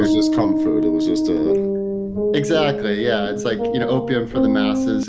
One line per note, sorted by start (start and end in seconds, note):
0.00 1.44 D#4
1.44 2.15 G3
2.15 3.58 G#3
3.58 4.30 A#3
4.33 5.03 C4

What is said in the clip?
was just comfort. It was just a exactly, yeah. It's like you know, opium for the masses.